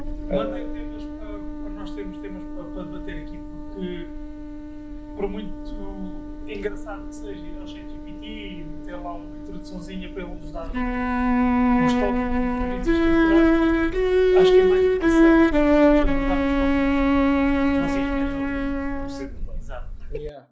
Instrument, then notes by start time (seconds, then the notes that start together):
viola
0.00 D4
10.72 B3
12.85 E4
13.92 F#4
15.01 E4
15.52 D4
16.05 C#4